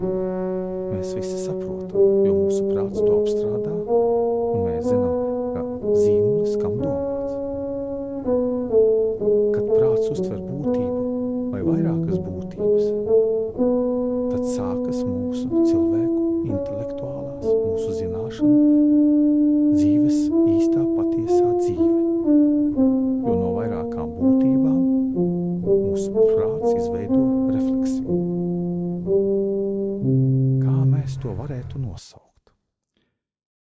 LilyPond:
\new Staff \with { instrumentName = "tuba" } { \time 4/4 \tempo 4 = 62 fis2 g4 gis4 | ais4 b4 gis4 cis'4~ | cis'8 b8 a8 gis8 a8 fis8 b4 | e8 fis8 gis8 a8 b2 |
e'4 cis'4 a4 d'4~ | d'4 e'4 f'8 e'8 d'8 c'8 | ais4 c'4 f8 g8 a8 ais8 | c'4 f4 g4 c4 | }